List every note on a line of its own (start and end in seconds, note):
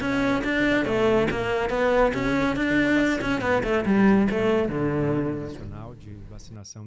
0.00 0.43 C#4
0.44 0.85 D4
0.85 1.27 A3
1.30 1.69 A#3
1.69 2.12 B3
2.14 2.56 C#4
2.56 3.19 D4
3.21 3.41 C#4
3.41 3.62 B3
3.63 3.84 A3
3.85 4.28 G3
4.31 4.69 A3
4.69 5.54 D3